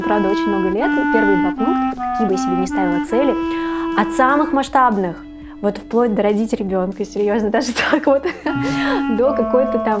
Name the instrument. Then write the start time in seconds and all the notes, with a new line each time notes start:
clarinet
0.00 E4
0.78 D4
1.55 C4
1.95 B3
2.29 C4
2.67 D4
3.08 E4
4.60 D4
8.44 C#4
9.23 A3